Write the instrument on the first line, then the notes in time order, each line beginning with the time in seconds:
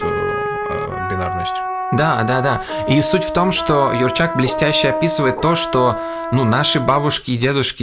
trombone
0.00 G#4
0.90 F#4
2.68 D#4
3.56 E4
4.48 D#4
5.39 E4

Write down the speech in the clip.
э, а, бинарностью. Да, да, да. И суть в том, что Юрчак блестяще описывает то, что ну, наши бабушки и дедушки,